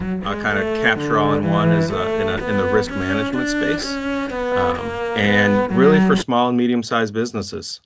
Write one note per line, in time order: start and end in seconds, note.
0.00 0.22 F#3
0.24 0.48 G#3
0.48 0.95 A3
0.95 1.42 D3
1.42 1.90 E3
1.90 2.37 A3
2.40 2.87 B3
2.89 3.33 C#4
3.33 3.81 D4
3.82 4.30 C#4
4.30 4.75 B3
4.75 5.23 A#3
5.25 5.69 B3
5.69 6.17 F#3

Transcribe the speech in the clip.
uh, kind of capture all in one is uh, in a in the risk management space, um, and really for small and medium sized businesses.